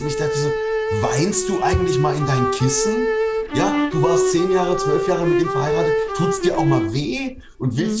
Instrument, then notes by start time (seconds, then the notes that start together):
viola
0.00 A4
1.30 F#4
2.19 G4
2.59 A4
3.50 D4
3.91 F#4
4.36 G4
5.23 F4
5.44 G4
5.65 A4
6.08 G4
6.40 F4
6.54 E4